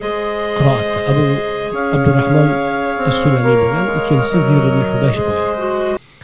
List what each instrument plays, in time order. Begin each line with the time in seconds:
0.00 bassoon G#3, clarinet G#4 D#5, viola C5
1.71 bassoon C#4, viola C#5, clarinet F5
2.97 bassoon C4
3.42 bassoon A#3, clarinet A#4
3.86 bassoon G#3
4.27 bassoon F#3, clarinet D#5
5.13 bassoon G#3, clarinet G#4, viola C5
5.57 clarinet F#4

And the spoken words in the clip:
Qiroatda. Abu abdurahmon as sulamiy bo'lgan ikkinchisi zir ibn hubaysh bo'lgan.